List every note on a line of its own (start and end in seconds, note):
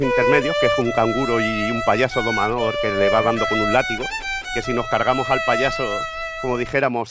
0.02 0.41 B4
0.41 0.83 D5
0.85 2.09 E5
2.09 2.51 F#5
2.58 3.36 D5
3.36 3.78 E5
3.78 3.99 F#5
4.02 4.10 G5
4.10 4.21 A5
4.22 4.43 G5
4.44 4.63 F#5
4.63 6.75 E5